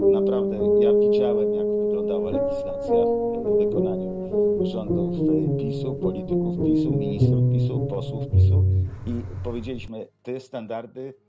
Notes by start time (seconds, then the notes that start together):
0.00 G3
0.58 G#3
2.31 C#4
2.88 A#3
3.43 G#3
3.75 F#3
4.31 G#3
4.57 F#3
4.88 F3
5.16 D#3
5.44 C#3
6.01 F#3
6.29 F3
6.59 D#3
6.87 C#3
7.19 B2
7.75 C#3
8.31 F#2